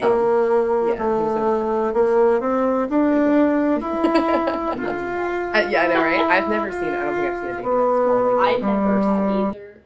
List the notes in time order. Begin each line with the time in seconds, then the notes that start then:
0.00 A#3
0.98 A3
1.93 A#3
2.40 C4
2.89 D4
3.81 E4
4.77 F4
5.72 E4
6.68 F4
7.62 B3
8.61 G3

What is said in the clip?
some yeah he was almost 10 pounds it was a big one I'm not surprised. I, yeah I know right I've never seen I don't think I've seen a baby that small like I in never person. had either.